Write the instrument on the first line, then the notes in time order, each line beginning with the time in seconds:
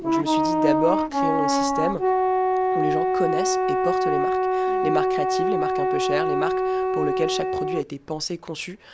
saxophone
0.00 E4
0.22 D#4
1.08 C#4
1.95 F#4